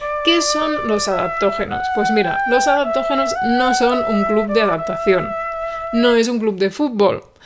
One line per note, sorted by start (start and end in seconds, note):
0.00 1.10 D5
1.10 1.66 E5
1.68 2.22 F#5
2.22 2.78 G5
2.83 3.35 E5
3.35 3.91 F#5
3.91 4.47 E5
4.48 4.76 D5
4.77 6.17 E5